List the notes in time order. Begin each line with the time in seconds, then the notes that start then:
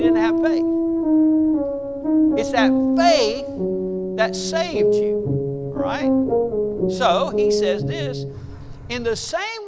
0.00 E4
1.02 D#4
1.53 C#4
2.04 D#4
2.31 C#4
2.56 C4
3.06 C#4
3.57 F#3
4.73 G#3
5.25 C#3
5.75 C#4
6.00 C4
6.28 A#3
6.50 G#3
6.79 F#3
7.31 G#3
7.79 C#3